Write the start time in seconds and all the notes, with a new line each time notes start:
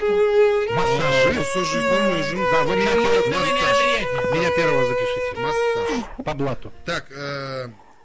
0.00 G#4
0.67 A#4
1.00 C5
1.35 C#5
2.35 B4
2.66 A#4
3.33 C#5
4.00 B4
5.35 A#4